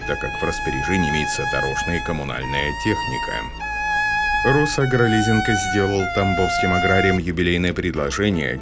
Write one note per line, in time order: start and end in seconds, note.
0.00 2.40 G#5
2.41 3.59 A#5
3.59 4.79 G#5
4.80 5.98 F#5
5.98 7.18 F5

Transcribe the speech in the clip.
так как в распоряжении имеется дорожная и коммунальная техника. Росагролизинг сделал тамбовским аграриям юбилейное предложение.